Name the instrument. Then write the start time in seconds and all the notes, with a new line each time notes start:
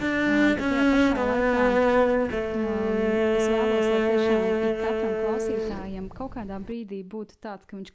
cello
0.00 D4
0.59 C#4
1.15 B3
2.31 A3